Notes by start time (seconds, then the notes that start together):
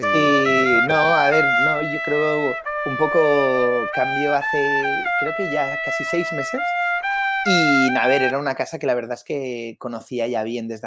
0.01 D5
0.45 E5
0.65 F5
0.89 G5
1.31 F5
1.75 E5
2.64 D5
3.92 G5
4.40 A5
4.83 G5
5.05 F5
5.26 E5
6.57 F5
7.03 G5
7.45 F5
7.87 G5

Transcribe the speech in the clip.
Y, sí, y no, a ver, no, yo creo un poco cambio hace, creo que ya casi seis meses y a ver, era una casa que la verdad es que conocía ya bien desde